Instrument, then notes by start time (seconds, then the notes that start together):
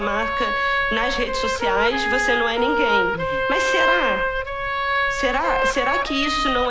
oboe
0.00 C#5
1.26 C5
1.59 A#4
1.90 G#4
2.55 A#4
3.18 C5
4.45 C#5
5.42 C5
5.73 C#5
6.05 D#5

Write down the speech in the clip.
marca nas redes sociais, você não é ninguém. Uhum. Mas será? Será, será que isso não